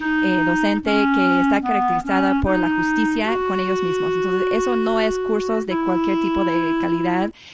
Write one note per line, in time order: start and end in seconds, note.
0.00 0.81 D#4
0.83 1.61 C#4
1.61 2.02 B3
2.03 2.43 C#4
2.43 3.22 D#4
3.22 5.66 F#4
5.67 7.29 E4